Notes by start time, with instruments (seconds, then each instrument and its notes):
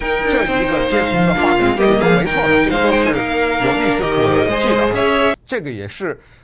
0.00 cello D#4, viola D#4, violin A#4 G5
0.23 cello D4
0.45 cello C4, violin C5
0.67 cello A#3
0.90 cello G#3, violin F5
1.11 cello F3
1.35 cello A#3, viola D4, violin F4
1.59 cello G#3, viola C4
1.76 cello G3, viola A#3, violin G4 D#5
1.98 cello F3, violin G#4 F5
2.22 cello D#3, viola D#4, violin A#4 G5
2.69 cello G#3, violin C5 F5
2.91 violin G5
3.04 violin G#5
3.12 cello A#3, violin A#4 F5
3.60 viola D4
4.00 cello D#3, viola G4, violin D#5
4.47 cello G#3, viola G#4, violin C5
4.92 cello C#4, violin C#5 E5